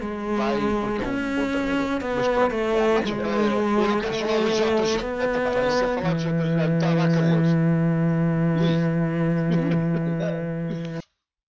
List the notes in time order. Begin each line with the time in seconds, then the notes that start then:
0.00 G#3
1.04 C#4
2.00 B3
2.50 A3
3.05 G#3
4.02 A3
5.00 B3
6.02 E3